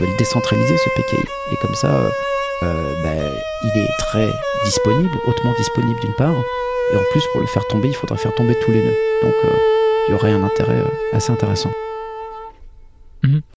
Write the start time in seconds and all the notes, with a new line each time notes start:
0.00 C5
1.27 C#5
3.18 D#5
4.41 C#5
4.72 B4
5.03 A#4
6.25 B4
8.12 A4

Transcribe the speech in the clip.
vais le décentraliser ce PKI et comme ça euh, bah, il est très disponible, hautement disponible d'une part, et en plus pour le faire tomber, il faudrait faire tomber tous les nœuds. Donc il y aurait un intérêt assez intéressant. Mhm.